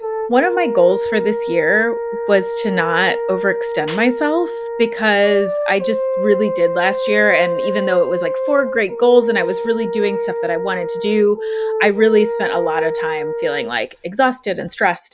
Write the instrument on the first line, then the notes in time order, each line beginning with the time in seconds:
horn
0.00 A4
0.31 A#4
5.22 D5
5.79 C5
8.87 A#4
11.33 A4
11.94 A#4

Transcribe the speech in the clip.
one of my goals for this year was to not overextend myself because I just really did last year. And even though it was like four great goals and I was really doing stuff that I wanted to do, I really spent a lot of time feeling like exhausted and stressed.